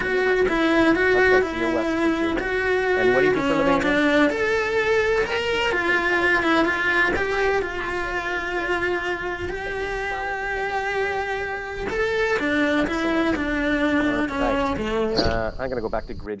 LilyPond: \new Staff \with { instrumentName = "cello" } { \time 4/4 \tempo 4 = 126 fis'4 e'4 fis'4 e'4~ | e'4 fis'2 cis'4 | d'4 a'2 ais'4 | f'4. e'8 f'4 g'4 |
f'1 | g'1~ | g'4 a'4 d'4 e'4 | d'2 cis'4 a4 | }